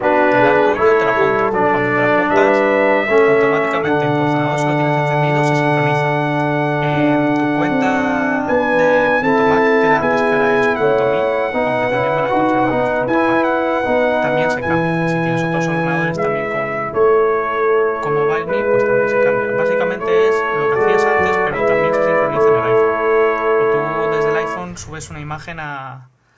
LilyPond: <<
  \new Staff \with { instrumentName = "trumpet" } { \time 4/4 \tempo 4 = 78 b'4 cis''4 d''4 e''4~ | e''4 fis''2.~ | fis''2. gis''4 | a''4 gis''4 fis''2~ |
fis''4 gis''8 fis''4. gis''4~ | gis''4 e''4 cis''2 | b'2 cis''4 d''4 | e''8 d''8 cis''2. | }
  \new Staff \with { instrumentName = "horn" } { \time 4/4 fis'8 gis'8 a'2 b'4 | a'1~ | a'2. b'4 | a'4 gis'4 cis''4 b'4~ |
b'1~ | b'2 a'2 | b'2 a'2 | b'4 a'2. | }
  \new Staff \with { instrumentName = "trombone" } { \time 4/4 d'4 e'4 d'2 | cis'4 d'2.~ | d'1 | e'2. dis'8 e'8 |
fis'8 dis'8 e'4 dis'4 e'4~ | e'1~ | e'2. fis'4 | e'1 | }
  \new Staff \with { instrumentName = "tuba" } { \time 4/4 b4 a8 g8 fis4 g4 | a4 d2.~ | d4 d'4 c'4 b4 | c'4 b4 a4 b8 cis'8 |
dis'8 b8 e'4 b4 e4~ | e4 gis4 a2 | gis2 a4 gis8 fis8 | gis4 a2. | }
>>